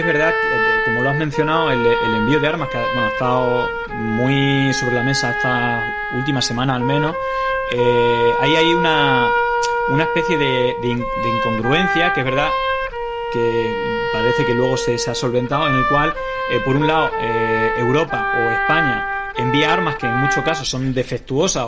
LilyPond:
\new Staff \with { instrumentName = "oboe" } { \time 4/4 \tempo 4 = 93 a'2 ais'2 | c''4 ais'4 gis'2~ | gis'2~ gis'8 ais'8 c''4 | ais'1~ |
ais'4 c''4 g'4 c''4 | ais'1 | d''4 c''4 ais'8 a'4. | g'2 a'4 g'4 | }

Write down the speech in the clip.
es verdad, que, eh, como lo has mencionado, el, envío de armas, que bueno, ha estado muy sobre la mesa esta última semana al menos, eh, ahí hay una, una especie de, incongruencia, que es verdad, que parece que luego se, ha solventado, en el cual, eh, por un lado, Europa o España envía armas que en muchos casos son defectuosas